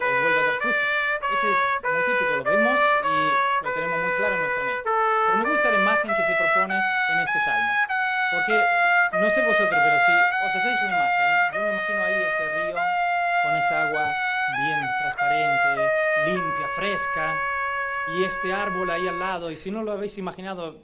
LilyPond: \new Staff \with { instrumentName = "trumpet" } { \time 4/4 \tempo 4 = 99 b'4 d''4 cis''4 b'4 | d''4 cis''4 b'2 | a'4 d''4 e''4 fis''4 | gis''4 fis''4 f''4 dis''4 |
f''4 fis''4 f''4 dis''4~ | dis''4 f''2 fis''4 | gis''8 fis''8 f''4 dis''4 cis''4~ | cis''1 | }